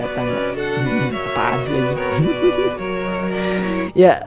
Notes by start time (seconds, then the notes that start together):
0.00 B3 F#4 B4 D5
0.28 C#4
0.54 D4 A4 F#5
0.85 B4
1.11 A#3 C#5 E5
1.65 B3 B4 D5
1.95 A#4 C#5
2.21 B2 B4 D5
2.77 F#3 A#4 C#5
3.31 D5
3.62 E4 C#5